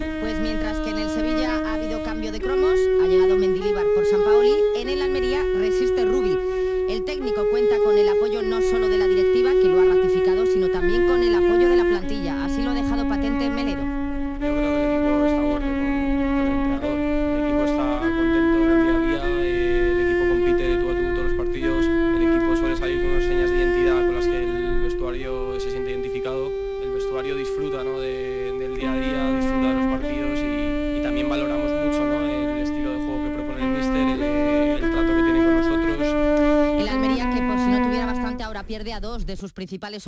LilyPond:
\new Staff \with { instrumentName = "viola" } { \time 4/4 \tempo 4 = 50 dis'2 fis'4 gis'4 | fis'2 gis'4 fis'4~ | fis'4 f'4 cis'2 | d'4 cis'4 d'4 e'4 |
f'2 e'4 f'4~ | f'4 g'2. | c'4 d'2. | c'8 d'8 e'4 d'8. c'16 b4 | }